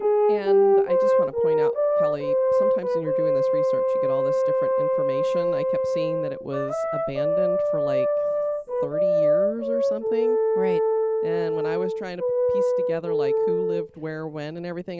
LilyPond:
\new Staff \with { instrumentName = "horn" } { \time 4/4 \tempo 4 = 138 gis'4 g'4 c''4 ais'4 | d''4 c''4. b'8 c''4~ | c''1~ | c''2. d''8 e''8~ |
e''8 d''2.~ d''8 | b'8 d''4. cis''4 a'4~ | a'1 | b'2 a'2 | }